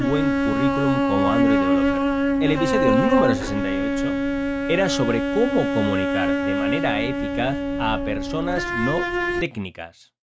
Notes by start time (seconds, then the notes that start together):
0.00 C#4
2.55 C4
3.46 C#4
8.56 F4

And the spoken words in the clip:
buen currículum como Android Developer. El episodio número 68 era sobre cómo comunicar de manera eficaz a personas no técnicas.